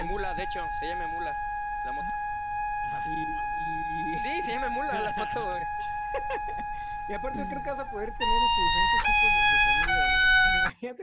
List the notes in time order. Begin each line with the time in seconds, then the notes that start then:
0.00 G#5
8.20 A#5
9.04 G#5
9.87 F#5